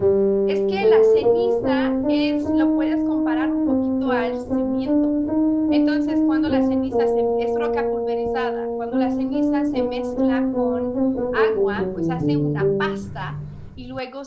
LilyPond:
\new Staff \with { instrumentName = "tuba" } { \time 4/4 \tempo 4 = 148 g2 a4 ais4 | c'4 d'4 dis'2~ | dis'4 c'4 b4 c'4 | d'4 dis'4 d'4 dis'4 |
c'4 ais2.~ | ais2 c'4 d'4 | b4 c'4 b4 c'8 b8 | a8 g8 fis8 e8 d4 g4 | }